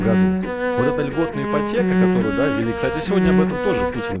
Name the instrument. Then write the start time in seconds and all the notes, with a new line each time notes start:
cello
0.00 F#3
0.45 B3
1.12 A#3
1.32 G#3
1.78 F#3
2.21 C#4
2.62 A#3
3.07 F#3
3.50 B3
3.94 A#3